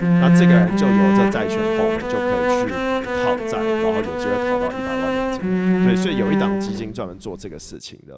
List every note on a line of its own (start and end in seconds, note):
0.00 0.67 F3
0.69 1.32 G3
1.32 2.00 A3
2.00 2.68 B3
2.69 3.03 C4
3.05 3.38 B3
3.38 4.04 A3
4.04 4.71 B3
4.71 5.38 C4
5.41 6.06 F#3
6.06 6.74 G3